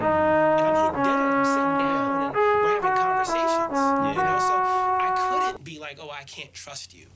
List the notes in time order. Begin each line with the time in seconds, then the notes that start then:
0.00 D#4
0.93 C#4
2.33 G#4
2.82 F#4
3.27 E4
3.70 C#4
4.15 F#4